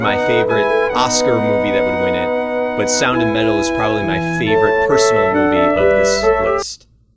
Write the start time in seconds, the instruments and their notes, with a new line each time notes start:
0.00 tuba B3, trombone D#4, horn B4, trumpet F#5
0.27 tuba A3
0.47 tuba G#3, trombone E4, trumpet G#5
0.68 tuba A3
0.90 tuba B3, trombone D#4, trumpet F#5
3.12 tuba E4, trombone E4, trumpet G#5
4.01 tuba E3
4.45 tuba A3, horn C#5, trumpet A5
4.88 trombone A4, trumpet E5
5.32 tuba D4, horn D5, trumpet F#5
5.55 trumpet E5
5.75 tuba G3, trombone B4
6.20 tuba A3, trombone A4, horn C#5
6.45 trombone G4